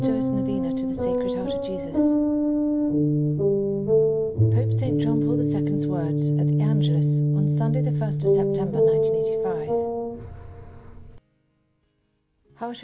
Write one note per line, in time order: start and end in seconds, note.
0.00 0.97 C4
0.97 1.44 B3
1.44 1.92 C#4
1.94 2.90 D4
2.90 3.38 D3
3.38 3.86 G3
3.86 4.34 A3
4.37 4.84 A2
4.84 8.23 D3
8.23 8.71 G3
8.72 9.67 A3
9.67 10.15 A#3